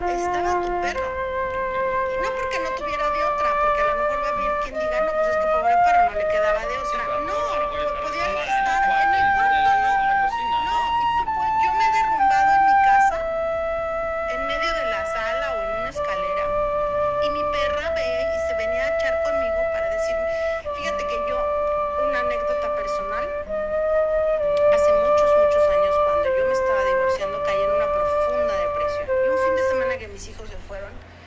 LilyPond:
\new Staff \with { instrumentName = "flute" } { \time 4/4 \tempo 4 = 64 f'4 c''2 d''4~ | d''4 dis''4 f''8 dis''8 d''4~ | d''4 g''2 ais''4 | a''4 g''4 e''2~ |
e''4 d''2 e''4~ | e''2 d''2~ | d''4 dis''4 d''2 | c''4 d''2 c''4 | }